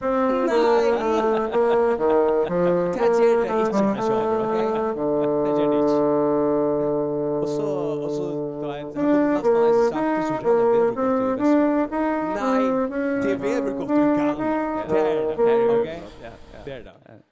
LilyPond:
\new Staff \with { instrumentName = "bassoon" } { \time 4/4 \tempo 4 = 121 c'4 ais4 a4 ais4 | dis4 f4 ais4 a8 g8 | a2 d2~ | d1~ |
d2 d'4 ais4 | dis'4 ais4 c'4 d'4 | dis'4 c'4 cis'4 cis4 | d'4 dis'4 dis4 ais4 | }